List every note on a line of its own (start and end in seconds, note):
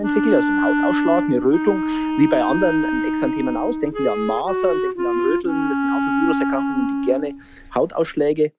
0.00 1.48 D4
1.48 3.91 D#4
3.91 4.41 G#4
4.44 4.93 F#4
4.94 5.42 F4
5.42 7.39 C#4